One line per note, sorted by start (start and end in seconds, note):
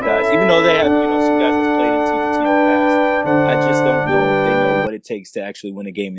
0.00 0.81 C#4
0.00 0.81 E4
0.00 2.44 A4
0.00 0.81 E5
0.81 3.24 D4
0.81 4.87 D4
0.81 2.43 F#5
2.44 3.25 B4
2.44 3.25 G5
3.24 4.05 D3
3.24 4.06 C5
3.24 4.06 F#5
4.06 4.87 G3
4.06 4.87 B4
4.06 4.87 G5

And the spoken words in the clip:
guys, even though they have, you know, some guys that's played in TBT in the past, I just don't know if they know what it takes to actually win a game